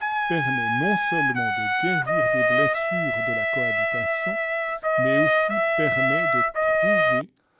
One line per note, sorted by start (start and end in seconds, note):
0.00 1.35 G#5
1.35 2.04 F#5
2.06 2.74 D#5
2.74 4.81 E5
4.82 5.49 D#5
5.49 6.52 E5
6.55 7.21 D#5